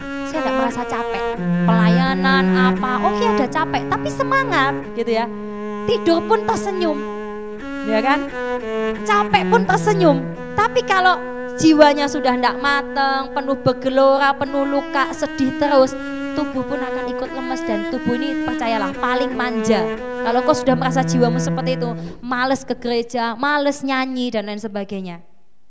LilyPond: \new Staff \with { instrumentName = "cello" } { \time 4/4 \tempo 4 = 87 cis'8 c'8 ais4 f4 fis4 | gis4 cis2 gis4~ | gis2. cis'4 | b8 a8 gis8 fis8 e4 b4~ |
b1~ | b4 e'4 dis'4 cis'4 | b4 e'4 dis'4 cis'8 b8 | a4 b4 e2 | }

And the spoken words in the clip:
saya tidak merasa capek. Pelayanan apa, oke ada capek, tapi semangat gitu ya. Tidur pun tersenyum, ya kan? Capek pun tersenyum, tapi kalau jiwanya sudah tidak matang, penuh bergelora, penuh luka, sedih terus, tubuh pun akan ikut lemes dan tubuh ini percayalah paling manja. Kalau engkau sudah merasa jiwamu seperti itu, males ke gereja, males nyanyi dan lain sebagainya.